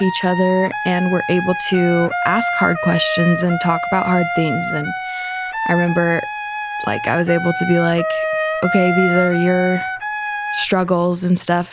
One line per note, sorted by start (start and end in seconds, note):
0.00 0.69 A#5
0.71 1.73 G#5
1.73 2.08 F#5
2.10 2.75 F5
2.75 3.44 D#5
3.48 4.83 F5
4.83 5.52 F#5
5.52 5.87 A5
5.87 7.25 G#5
7.26 7.95 F#5
7.97 8.62 D#5
8.62 9.30 F5
9.30 9.99 F#5
9.99 10.68 G#5